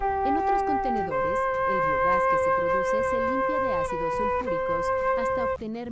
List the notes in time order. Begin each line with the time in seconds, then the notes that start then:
0.00 G4
1.10 C5
3.87 B4
4.45 C5